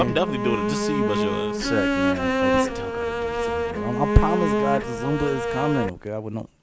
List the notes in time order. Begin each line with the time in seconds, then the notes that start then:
0.00 G#3
1.63 C#4
2.16 C4
2.67 A#3
3.74 G#3
4.81 A#3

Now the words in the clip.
I'm definitely doing it just see you bust your ass. Check, man. Oh, we still gotta do Zumba. I, I promise, God, the Zumba is coming. Okay, I would not.